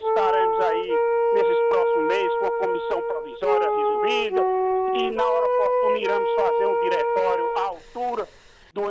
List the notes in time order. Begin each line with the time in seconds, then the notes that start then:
0.00 A4
0.86 A#4
3.41 G#4
4.26 F#4
5.14 B4
6.00 A#4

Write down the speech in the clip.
estaremos aí nesses próximos meses, com a comissão provisória resolvida, e na hora oportuna iremos fazer um diretório à altura do